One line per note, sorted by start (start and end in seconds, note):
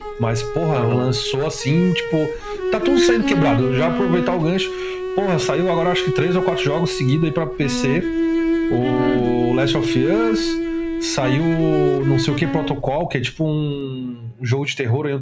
0.01 1.59 G#4
1.59 2.39 A#4
2.41 2.58 G#4
2.58 2.78 F#4
2.80 3.20 F4
3.20 3.59 C#4
3.59 4.39 B3
4.39 7.59 F#4
7.60 8.00 B3
8.01 8.81 E4
8.82 9.22 D4
9.23 11.21 E4
11.21 11.39 D4
11.39 11.59 E4
11.60 12.00 F#4
12.02 12.29 E4
12.29 12.39 D4
12.40 12.80 C#4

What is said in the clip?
Mas, porra, Uhum. lançou assim, tipo. Tá tudo saindo quebrado. Eu já aproveitar o gancho. Porra, saiu agora acho que três ou quatro jogos seguidos aí pra PC. O Last of Us. Saiu não sei o que Protocol, que é tipo um jogo de terror aí um